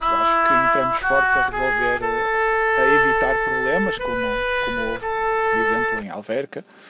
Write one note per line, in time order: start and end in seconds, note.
0.00 1.00 E4
1.00 1.50 F#4
1.51 2.00 G#4
2.00 3.99 A4
3.99 4.99 B4
5.01 6.01 A4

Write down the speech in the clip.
Acho que entramos fortes a resolver, eh, a evitar problemas, como, como houve, por exemplo, em Alverca,